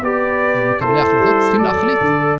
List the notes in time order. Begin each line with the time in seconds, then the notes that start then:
0.00 B3 G4 B4 D5
0.80 A3 E4 A4 C5
1.18 G3
1.58 F#3 A4 D5
2.00 D3